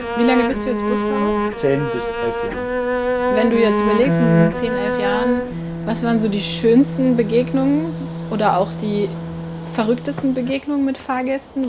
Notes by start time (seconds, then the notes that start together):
0.00 A#3
0.53 G#3
1.51 A#3
2.53 B3
3.51 G#3
4.05 E3
4.52 B3
5.50 E3